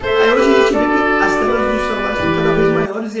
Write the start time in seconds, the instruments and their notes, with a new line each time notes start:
0.00 tuba A3, viola A4, oboe C5, flute E5
0.36 viola G4, oboe B4
0.72 tuba D4, viola F#4, oboe A4, flute D5
1.46 tuba B3, oboe B4
2.19 tuba E3, viola G4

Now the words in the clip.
Aí hoje a gente vê que as telas dos celulares estão cada vez maiores e